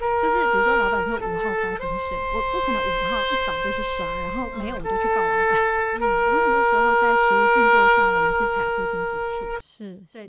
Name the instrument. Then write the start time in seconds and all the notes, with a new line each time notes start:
oboe
0.00 A#4
1.20 A4
1.79 C5
4.83 A4
6.00 A#4